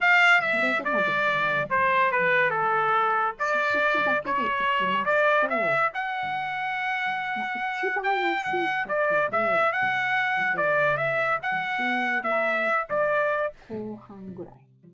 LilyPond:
\new Staff \with { instrumentName = "trumpet" } { \time 4/4 \tempo 4 = 142 f''4 e''4 d''2 | c''4 b'4 a'2 | d''2 cis''2 | d''4 e''4 fis''2~ |
fis''2. g''4 | fis''4 d''4 e''4 fis''4~ | fis''4 d''4 e''4 fis''4~ | fis''4 e''4. d''4. | }